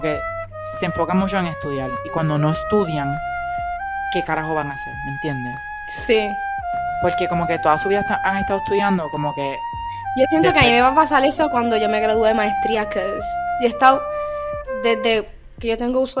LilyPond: \new Staff \with { instrumentName = "flute" } { \time 4/4 \tempo 4 = 127 e''4 dis''2 cis''4~ | cis''4 dis''4 f''2 | g''4 gis''2.~ | gis''4 g''4 f''2 |
g''2 a''4 ais''4~ | ais''4~ ais''16 g''4.~ g''16 a''8 g''8 | f''2 g''4 dis''4 | f''4 d''2 c''4 | }